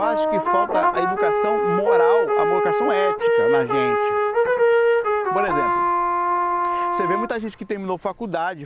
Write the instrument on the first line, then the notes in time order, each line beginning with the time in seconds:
trombone
0.00 D#4
0.45 F4
0.72 D#4
0.82 F4
0.94 F#4
1.16 G#4
1.84 A#4
2.27 G#4
3.20 A#4
3.68 G#4
4.34 A#4
4.45 B4
4.57 A#4
5.04 G#4
5.25 F#4
5.49 F4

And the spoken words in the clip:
acho que falta a educação moral, a educação ética na gente. Por exemplo, você vê muita gente que terminou faculdade,